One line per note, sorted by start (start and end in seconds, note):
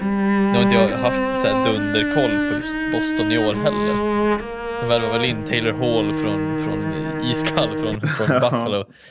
0.00 0.88 G3
0.90 1.75 C4
1.75 2.61 D4
2.61 3.49 D#4
3.53 4.39 G#3
4.39 5.27 A#3
5.29 7.93 D#3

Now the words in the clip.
Nu har inte jag haft så här dunderkoll på just Boston i år heller. De värvade väl in Taylor Hall från, från iskall från, från Buffalo.